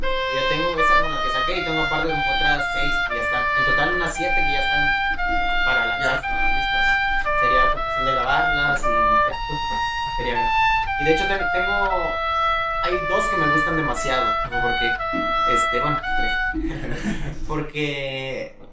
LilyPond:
\new Staff \with { instrumentName = "oboe" } { \time 4/4 \tempo 4 = 116 c''4. d''8 dis''4 f''4 | g''4 f''4 d''2 | g''2 f''2 | g''2 d''4 e''4 |
f''4 d''4 ais''2 | a''4 g''4 f''4 e''4~ | e''4 d''2 e''4 | fis''4 e''2 fis''4 | }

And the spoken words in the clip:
pues ya tengo esa como la que saqué y tengo aparte como otras 6 que ya están. En total unas 7 que ya están para lanzarse. Ya, listas. Sería pues, cuestión de grabarlas y ya, pues sería. Y de hecho tengo hay dos que me gustan demasiado, porque, este, bueno, tres. porque